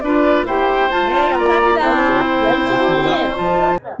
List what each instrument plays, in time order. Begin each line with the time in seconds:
0.00 bassoon D4, clarinet F4, oboe B4, flute D5
0.45 bassoon E4, clarinet G4, oboe C5, flute G5
0.90 clarinet F4, bassoon F4, flute A5
1.34 bassoon A#3, oboe D5, flute A#5
1.79 bassoon C4, clarinet E4, oboe C5, flute G5
3.34 bassoon F3, clarinet F4, flute A5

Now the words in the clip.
네, 네, 감사합니다. 네, 고맙습니다.